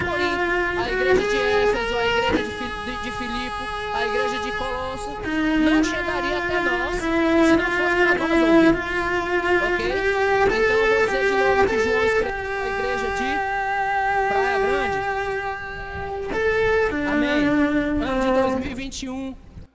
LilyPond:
\new Staff \with { instrumentName = "cello" } { \time 4/4 \tempo 4 = 103 f'4. fis'8 gis'4 ais'4 | gis'1~ | gis'4 dis'4 f'2 | e'4 f'4 e'4 f'4~ |
f'4 g'4 a'4 g'4 | a'4 g'2.~ | g'1 | a'4 d'2 c'4 | }